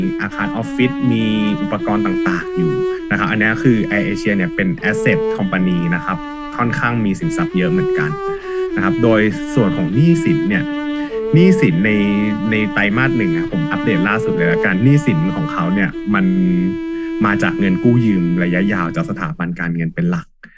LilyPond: \new Staff \with { instrumentName = "viola" } { \time 4/4 \tempo 4 = 100 e'8 d'8 cis'4 d'4 e'4 | fis'4 e'2. | a4 d'2. | e'8 fis'4 g'8 fis'8 e'4 d'8~ |
d'8 e'4 d'4 a4 d'8~ | d'4. e'4 d'4 a8~ | a8 d'2 e'4.~ | e'1 | }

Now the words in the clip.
อาคารออฟฟิศมีอุปกรณ์ต่างๆอยู่ นะครับ อันนี้คือแอร์เอเชียเนี่ยเป็น asset company นะครับ ค่อนข้างมีสินทรัพย์เยอะเหมือนกันนะครับ โดยส่วนของหนี้สินเนี่ยหนี้สินในในไตรมาสหนึ่งนะผมอัปเดตล่าสุดเลยละกันหนี้สินของเขาเนี่ยมันมาจากเงินกู้ยืมระยะยาวจากสถาบันการเงินเป็นหลัก